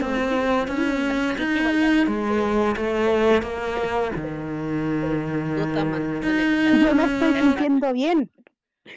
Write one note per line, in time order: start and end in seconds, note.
0.00 0.67 C4
0.67 1.36 C#4
1.38 2.06 D#4
2.06 2.75 G#3
2.76 3.42 A3
3.42 4.11 A#3
4.15 6.22 D#3
6.22 6.88 D#4
6.88 7.57 C#4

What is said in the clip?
no. Yo estoy bailando el Tú estás mandándole corazón. Yo me estoy sintiendo bien.